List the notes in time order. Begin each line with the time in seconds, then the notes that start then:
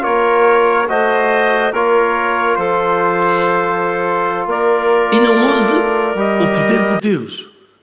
0.00 A#3 F4 A#4 C#5
0.88 A3 F#4 C5 D#5
1.72 A#3 F4 A#4 C#5
2.55 F3 A4 C5
4.46 A#3 A#4 D5
5.34 A3
6.14 G3 G4 D#5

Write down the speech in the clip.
E não use o poder de Deus